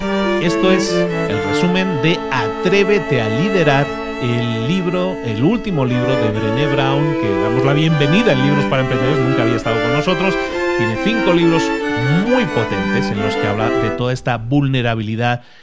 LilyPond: <<
  \new Staff \with { instrumentName = "violin" } { \time 4/4 \tempo 4 = 137 d''4 cis''4 d''8 e''8 f''4 | e''1~ | e''1~ | e''4. d''4 cis''4 b'8~ |
b'2 g''2 | e''2 f''4 g''4 | a''4 g''4 a''4 fis''4 | g''8 fis''8 g''4 f''4 e''4 | }
  \new Staff \with { instrumentName = "violin" } { \time 4/4 ais'4 a'2.~ | a'1~ | a'1~ | a'4 gis'8 fis'8 gis'8 a'4.~ |
a'8 g'4. d''4 b'4 | g'2 d''4 c''4~ | c''4. ais'8 a'2 | b'2 a'4 g'4 | }
  \new Staff \with { instrumentName = "viola" } { \time 4/4 g'8 f'8 e'4 f'8 cis'8 d'4 | cis'1~ | cis'1~ | cis'4. d'4 e'4.~ |
e'2 d'2 | c'8 d'8 e'4 a'4 g'4 | f'4 e'2 d'4~ | d'2 c'8 d'8 e'4 | }
  \new Staff \with { instrumentName = "cello" } { \time 4/4 g4 a8 g8 f8 e8 d4 | a1~ | a1~ | a4. b4 cis'8 d'8 e'8~ |
e'2 b4 g4 | c'4 cis'4 d'4 e'4 | f'4 c'4 cis'4 d'8 cis'8 | b8 a8 g4 a8 b8 c'8 b8 | }
>>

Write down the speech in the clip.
Esto es el resumen de Atrévete a liderar, el libro, el último libro de Brené Brown, que damos la bienvenida en Libros para Emprendedores, nunca había estado con nosotros. Tiene cinco libros muy potentes en los que habla de toda esta vulnerabilidad